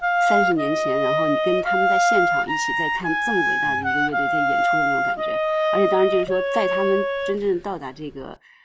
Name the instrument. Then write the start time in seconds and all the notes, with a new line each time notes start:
clarinet
0.00 F5
0.55 D#5
1.64 F5
2.46 A#5
3.02 G#5
3.83 F#5
4.11 F5
5.16 D#5
6.28 C#5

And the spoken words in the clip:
三十年前，然后你跟他们在现场一起在看这么伟大的一个乐队在演出的那种感觉，而且当然就是说在他们真正到达这个